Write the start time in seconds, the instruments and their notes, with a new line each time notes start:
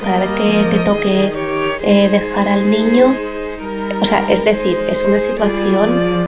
0.00 cello G3, viola A#3, violin A#4 D#5
0.46 cello F3
0.91 cello D#3, viola D#4, violin G#4
1.34 violin G4 C#5
1.78 cello G#3, violin G#4 C5
3.58 cello G3, violin A#4
4.47 cello G#3, violin G#4 C5
5.37 cello G3, viola F4, violin D5
5.81 cello F3